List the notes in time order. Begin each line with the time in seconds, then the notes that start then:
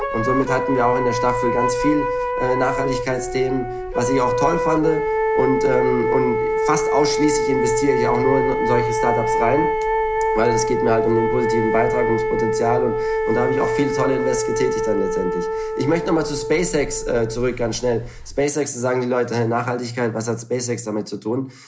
0.00 C#5
0.45 B4
3.06 F#4
3.92 B4
4.80 A4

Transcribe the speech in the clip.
Und somit hatten wir auch in der Staffel ganz viel äh, Nachhaltigkeitsthemen, was ich auch toll fand. Und, ähm, und fast ausschließlich investiere ich auch nur in solche Startups rein weil es geht mir halt um den positiven Beitrag, ums Potenzial und, und da habe ich auch viele tolle Invests getätigt dann letztendlich. Ich möchte nochmal zu SpaceX äh, zurück, ganz schnell. SpaceX, sagen die Leute, Nachhaltigkeit, was hat SpaceX damit zu tun?